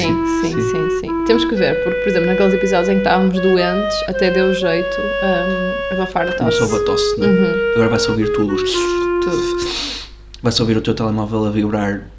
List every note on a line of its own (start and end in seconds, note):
0.00 0.49 E4
0.49 1.01 F#4
1.04 1.53 E4
1.53 3.32 B4
3.33 3.57 C#5
3.57 4.08 D#5
4.11 4.60 C5
4.60 6.14 C#5
6.14 6.40 C5
6.42 6.67 A#4
6.67 7.17 G#4
7.17 8.19 A#4
8.19 8.45 G#4
8.45 8.71 F#4
8.71 9.74 F4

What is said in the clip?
Sim, sim, sim, sim, Temos que ver, porque, por exemplo, naqueles episódios em que estávamos doentes, até deu jeito um, a abafar a tosse. Começou a tosse, não é? Agora vai-se ouvir tudo. Tudo. Vai-se ouvir o teu telemóvel a vibrar